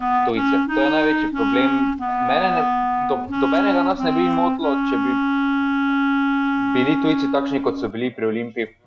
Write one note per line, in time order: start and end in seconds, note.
0.00 0.31 B3
0.34 0.67 C#4
0.67 1.31 D#4
1.31 1.97 C#4
1.98 3.28 B3
3.28 3.94 C#4
3.96 4.59 C4
4.59 7.89 C#4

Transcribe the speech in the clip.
tujce. To je največji problem. Mene ne, do, dobenega nas ne bi motilo, če bi bili tujci takšni, kot so bili pri Olimpiji.